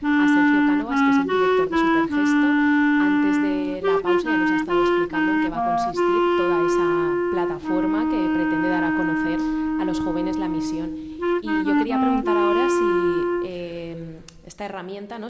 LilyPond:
\new Staff \with { instrumentName = "clarinet" } { \time 4/4 \tempo 4 = 142 d'2 cis'4 fis'4 | e'4 d'2.~ | d'4 g'8 f'8 dis'4 f'4 | dis'4 ais4 f'2~ |
f'2 dis'2~ | dis'1~ | dis'2~ dis'8 f'8 dis'8 d'8 | c'4 f'2. | }